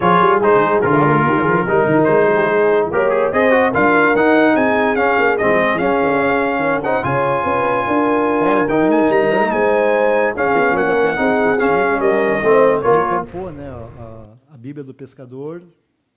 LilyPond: <<
  \new Staff \with { instrumentName = "trumpet" } { \time 4/4 \tempo 4 = 145 cis''4 c''4 ais'2~ | ais'4 c''2 ais'8 gis'8 | dis''4 f''4 fis''4 gis''4 | f''4 dis''4 f''2~ |
f''8 fis''8 gis''2.~ | gis''4 g''8 gis''8 ais''4 gis''4~ | gis''4 f''4 fis''2 | f''4 dis''2 cis''4 | }
  \new Staff \with { instrumentName = "horn" } { \time 4/4 gis'2. g'8 gis'8 | ais'4. gis'16 g'16 gis'4 cis''4 | c''4 ais'2 gis'4~ | gis'1 |
cis''8 c''8 cis''4 b'4 ais'4~ | ais'2. c''4~ | c''4 gis'4 ais'4 gis'4~ | gis'4 ais'4 c''4 ais'4 | }
  \new Staff \with { instrumentName = "trombone" } { \time 4/4 f'4 dis'4 f'2 | dis'2. g'4 | gis'8 fis'8 f'4 dis'2 | cis'4 c'4 cis'2~ |
cis'8 dis'8 f'2.~ | f'4 dis'2.~ | dis'4 cis'2 dis'4 | cis'2 c'4 f'4 | }
  \new Staff \with { instrumentName = "tuba" } { \time 4/4 f8 g8 gis4 d4 dis8 f8 | g8 dis8 gis2 ais4 | c'4 d'4 dis'4 c'4 | cis'8 ais8 gis4 cis'2~ |
cis'4 cis4 cis'4 d'4~ | d'4 dis'4 g4 gis4~ | gis4 cis'8 b8 ais4 c'4 | cis'4 g4 a4 ais4 | }
>>